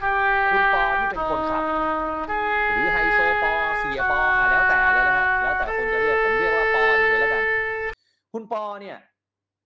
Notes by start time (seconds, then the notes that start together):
0.00 G4
1.14 D#4
2.27 G#4
3.97 F#4
5.66 A4